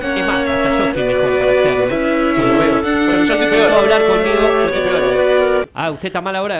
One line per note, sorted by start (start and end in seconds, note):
0.00 0.95 A#3
0.00 0.95 C#4
0.00 0.94 C#5
0.00 0.46 F#5
0.46 0.92 E5
0.94 1.88 B3
0.94 1.88 F#4
0.94 2.34 B4
0.94 1.89 D5
1.89 2.84 C#4
1.89 2.84 E4
1.89 2.82 E5
2.37 3.28 A4
2.82 3.77 D4
2.82 3.31 D4
2.82 3.75 F#5
3.28 4.24 A4
3.28 4.22 D5
3.75 4.68 A3
3.75 4.69 E5
4.22 4.71 G4
4.22 5.16 C#5
4.68 5.62 B3
4.68 5.64 F#4
4.68 5.64 D5
5.16 5.39 B4
5.40 5.63 A#4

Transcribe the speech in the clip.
Es más, hasta yo estoy mejor para hacerlo. Sí, Porque lo veo. Cuando, Yo- cuando yo usted estoy peor ahora. hablar conmigo. Yo estoy peor ahora. Ah, usted está mal ahora.